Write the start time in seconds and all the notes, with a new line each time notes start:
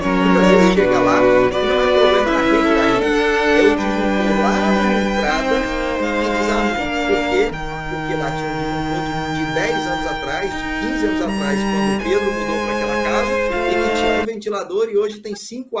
0.00 F#3 C#4 A#4 C#5
0.40 D4
0.58 E4
0.75 B2 D4 F#4 B4
1.51 B3 F#4 B4 D5
2.25 C#4 E4 E5
2.63 A4
2.98 D4 F#5
3.76 G3 B4 G5
5.25 C4 D#4 C5
5.64 A#3
5.99 G#3 F5
6.75 A#3 D4 A#4
7.51 D#3 D#4 G5
10.51 D#4
11.25 G3 A#5
11.99 G#3 C5 G#5
13.50 A3 F4 F5
13.87 D#4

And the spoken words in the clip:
muitas vezes chega lá e não é problema na rede da Enel, é o disjuntor lá na entrada que desarmou. Por quê? Porque lá tinha um disjuntor de, de 10 anos atrás, de 15 anos atrás, quando o Pedro mudou para aquela casa, e que tinha um ventilador e hoje tem cinco